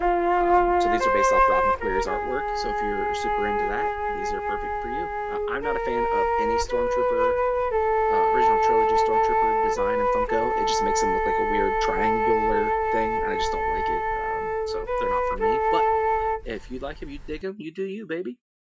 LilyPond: \new Staff \with { instrumentName = "flute" } { \time 4/4 \tempo 4 = 117 f'2 c''4. ais'8 | gis'1~ | gis'2. ais'4~ | ais'4 b'2 a'4~ |
a'2. b'4 | a'1~ | a'1~ | a'4 b'4 a'2 | }